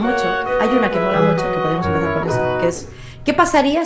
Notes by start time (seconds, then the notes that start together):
0.00 A#3 F#4 C#5 F#5
0.45 B3 B4 D#5
0.66 A#3
0.89 G#3 E4 E5
1.14 E3 G#4
1.35 F#3 F#4 D#5
1.80 F#2 A#4 C#5
2.02 E4
2.26 B2 D#4 F#4 B4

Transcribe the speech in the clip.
mucho. Hay una que mola mucho, que podríamos empezar con esa, que es, ¿qué pasaría